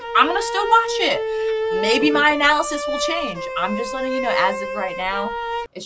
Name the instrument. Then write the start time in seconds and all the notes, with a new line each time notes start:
violin
0.00 A#4
1.12 A4
2.26 D5
3.34 C5
5.10 A#4